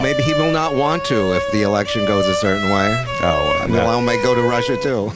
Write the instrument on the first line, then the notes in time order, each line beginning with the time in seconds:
violin
0.00 D5
0.62 C#5
1.85 D5
2.44 E5
3.06 C#5
3.68 B4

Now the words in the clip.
maybe he will not want to if the election goes a certain way. Oh, I mean, I may go to Russia too.